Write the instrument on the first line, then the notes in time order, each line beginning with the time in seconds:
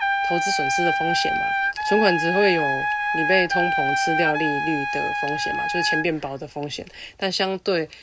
trumpet
0.00 G5
1.75 G#5
3.49 G5
4.33 G#5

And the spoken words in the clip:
投资损失的风险嘛，存款只会有你被通膨吃掉利率的风险嘛，就是钱变薄的风险。但相对